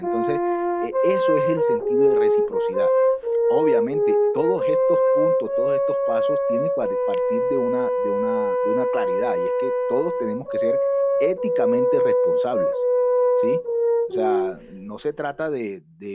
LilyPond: \new Staff \with { instrumentName = "horn" } { \time 4/4 \tempo 4 = 132 f'2 c''4. ais'8 | gis'4. ais'8 c''4 ais'4~ | ais'8 gis'4 ais'8 c''2 | cis''2. b'4~ |
b'1~ | b'2. cis''4~ | cis''4 b'2~ b'8 cis''8 | b'2 ais'4 fis'4 | }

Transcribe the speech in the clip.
Entonces, eh, eso es el sentido de reciprocidad. Obviamente, todos estos puntos, todos estos pasos tienen que partir de una, de, una, de una claridad y es que todos tenemos que ser éticamente responsables, ¿sí? O sea, no se trata de,